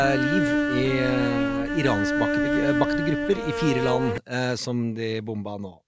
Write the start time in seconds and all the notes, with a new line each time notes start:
0.01 D4
0.86 C#4
1.66 D4
3.32 A#3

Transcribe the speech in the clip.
liv i iranskbakkede grupper i fire land eh, som de bomba nå.